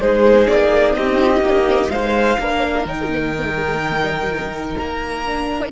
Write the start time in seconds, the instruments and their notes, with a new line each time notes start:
0.00 cello G#3, viola D#4, violin G#4 C5
0.48 cello A#3, violin D5
0.94 cello C4, violin G4 D#5
1.40 cello A#3
1.89 cello G#3, violin C5 F5
2.38 cello A#3, viola D4, violin A#4
2.85 cello D#3, viola D#4, violin G5
4.77 cello A#3, violin A#5
5.24 viola D4